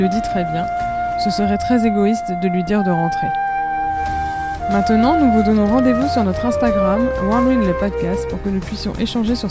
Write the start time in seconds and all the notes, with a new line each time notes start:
0.00 F5
2.72 G5
4.58 F5
5.54 D#5
6.01 F5
6.29 D#5
6.48 D5
6.95 C5
7.90 A#4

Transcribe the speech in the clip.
le dit très bien, ce serait très égoïste de lui dire de rentrer. Maintenant, nous vous donnons rendez-vous sur notre Instagram, Whirlwind le podcast, pour que nous puissions échanger sur